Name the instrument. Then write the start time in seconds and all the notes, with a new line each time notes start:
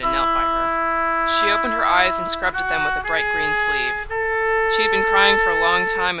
oboe
0.01 E4
2.52 F#4
3.03 G#4
4.09 A4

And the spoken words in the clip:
and knelt by her. She opened her eyes and scrubbed at them with a bright green sleeve. She had been crying for a long time,